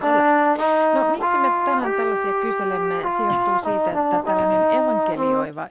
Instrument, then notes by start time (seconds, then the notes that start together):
trombone
0.01 D4
0.58 D#4
1.21 F4
1.83 G4
3.03 F4
3.63 D#4
3.93 D4
4.26 D#4
5.16 C4